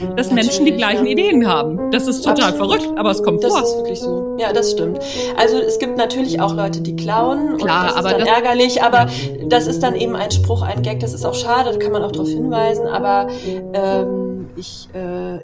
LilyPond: \new Staff \with { instrumentName = "tuba" } { \time 4/4 \tempo 4 = 134 fis4 cis'4 gis4 ais4 | c'4 d'4 dis'4 gis4 | ais4 b4 gis4 cis'8 b8 | a4 b4 e2 |
e'8 dis'8 cis'8 b8 ais4 b4 | b,8 cis8 dis8 e8 fis4 fis,4 | b,4 b8 ais8 gis4 dis4 | gis8 ais8 b4 fis4 b4 | }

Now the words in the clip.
dass Natürlich, Menschen die gleichen ja. Ideen haben. Das ist total Absolut. verrückt, aber es kommt das vor. Das ist wirklich so. Ja, das stimmt. Also es gibt natürlich auch Leute, die klauen Klar, und das aber ist dann das, ärgerlich, aber ja. das ist dann eben ein Spruch, ein Gag, das ist auch schade, da kann man auch darauf hinweisen, aber ähm, ich, äh,